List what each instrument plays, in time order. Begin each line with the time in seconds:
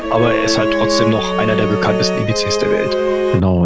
0.00 cello A3, viola E4, violin C#5
0.59 cello G#3
1.13 cello F#3, viola A4, violin D#5
2.27 cello G#3, viola G#4, violin C5
2.84 viola F#4